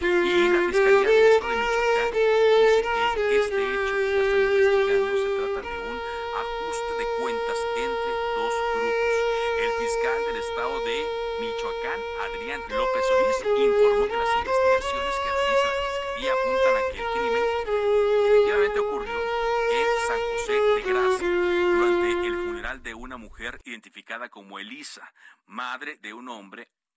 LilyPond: \new Staff \with { instrumentName = "violin" } { \time 4/4 \tempo 4 = 85 f'4 g'8 a'8 ais'4 a'4 | ais'8 gis'8 g'2. | ais'1~ | ais'1~ |
ais'2 c''4 gis'4 | ais'8 c''8 cis''2 c''4 | ais'4 gis'2 ais'4~ | ais'4 gis'8 fis'8 f'2 | }